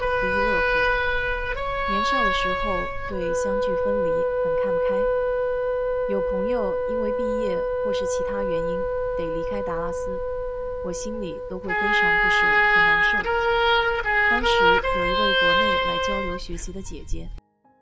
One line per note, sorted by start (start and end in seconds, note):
0.00 1.55 B4
1.55 3.11 C#5
3.11 11.68 B4
11.68 13.24 G#4
13.24 14.02 A#4
14.04 14.42 G#4
14.42 14.81 A#4
14.83 16.38 C5